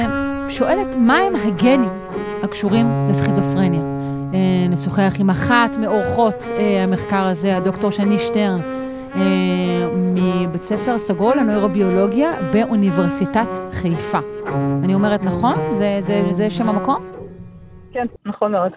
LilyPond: \new Staff \with { instrumentName = "double bass" } { \time 4/4 \tempo 4 = 112 cis'4 c'4 ais8 gis8 fis4 | gis4 cis2.~ | cis2 cis'4 b4 | ais4 gis4 fis8 gis8 ais4 |
c'4 cis'4 ais4 fis4 | gis4 cis'8 c'8 ais4 c'4 | cis'4 fis4 gis4 cis4 | fis8 f8 dis4 f4 fis4 | }